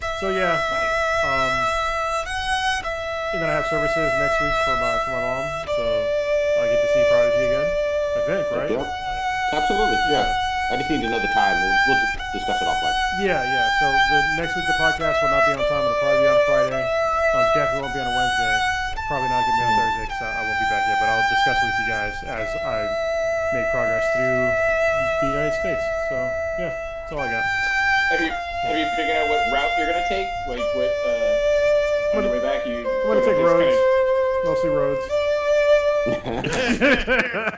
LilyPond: \new Staff \with { instrumentName = "violin" } { \time 4/4 \tempo 4 = 53 e''2 fis''8 e''4.~ | e''4 d''2~ d''8. fis''16~ | fis''4.~ fis''16 g''4 fis''4 g''16~ | g''8. fis''8 e''8 d''4 e''4 fis''16~ |
fis''8. a''4 g''2 e''16~ | e''1 | g''4 f''2 d''4~ | d''4 c''2 d''4 | }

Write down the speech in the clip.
so yeah, Nice. Um, and then I have services next week for my for my mom, so I get to see Prodigy again. I think, right? Yep. Absolutely. Yeah. Yeah. I just need to know the time. We'll, we'll discuss it offline. Yeah, yeah. So the next week the podcast will not be on time. It'll probably be on a Friday. Um, definitely won't be on a Wednesday. Probably not gonna be on Thursday because I, I won't be back yet. But I'll discuss it with you guys as I make progress through the United States. So yeah, that's all I got. Have you have you figured out what route you're gonna take? Like what uh on gonna- your way back you I'm gonna take roads, kinda- mostly roads. Okay.